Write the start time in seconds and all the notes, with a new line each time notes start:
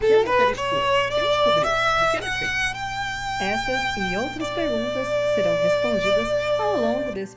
0.01 A4
0.26 B4
0.56 C#5
1.10 D5
1.63 E5
2.21 F#5
2.73 G5
4.40 D5